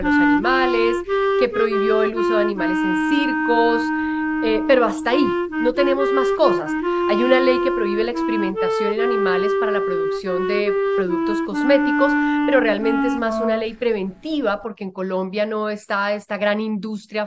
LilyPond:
\new Staff \with { instrumentName = "clarinet" } { \time 4/4 \tempo 4 = 141 d'4 f'4. g'4 gis'8 | g'4 f'4 dis'2~ | dis'1 | f'4 dis'8 f'8 g'4 f'8 dis'8 |
f'2. e'4 | a'4 g'2. | fis'4 g'4 e'4 d'4~ | d'2 cis'4 a4 | }